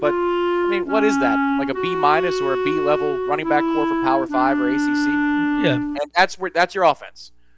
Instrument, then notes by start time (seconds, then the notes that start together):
clarinet
0.00 F4
0.85 C#4
1.71 F#4
3.41 E4
4.27 D4